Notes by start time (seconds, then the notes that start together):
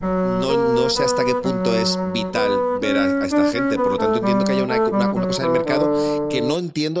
0.01 F#3
0.47 A#3
0.94 B3
1.43 F#3
2.32 B3
2.81 C#4
3.30 D4
3.53 C#4
3.75 B3
3.97 A3
4.21 G3
4.67 A3
4.90 G3
5.14 F#3
5.40 E3
5.64 D3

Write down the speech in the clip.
no, no sé hasta qué punto es vital ver a, a esta gente. Por lo tanto, entiendo que haya una, una- una cosa del mercado que no entiendo.